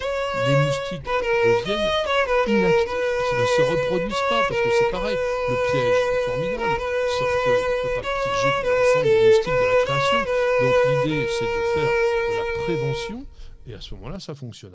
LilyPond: \new Staff \with { instrumentName = "violin" } { \time 4/4 \tempo 4 = 146 cis''2~ cis''8 b'8 ais'4 | dis''4 cis''8 b'8 ais'4 b'4~ | b'2 cis''4 ais'4 | b'1 |
ais'8 b'2. cis''8~ | cis''4 b'4 a'4 b'4 | cis''4 b'2 ais'4~ | ais'1 | }